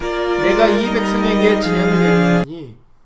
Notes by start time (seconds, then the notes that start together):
0.00 A#3 F4 A#4 D5
0.41 G#3
0.79 G3 D#4 D#5
1.61 F3 G#4 F5
2.04 D4